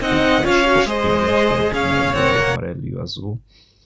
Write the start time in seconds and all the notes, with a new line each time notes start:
0.00 C4 D#4 D#5 F#5
0.42 C#4 F4 C#5 F5
0.65 F#4
0.85 G#3 G#4 C5 D#5
1.72 C#4 C#5 F5
2.13 C4 A#4 F#5
2.37 A#3